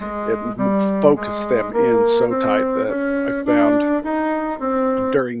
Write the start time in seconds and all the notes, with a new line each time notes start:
0.00 G#3
0.57 G3
1.15 G#3
1.73 A#3
2.29 C4
2.88 C#4
3.45 D4
4.03 D#4
4.59 C4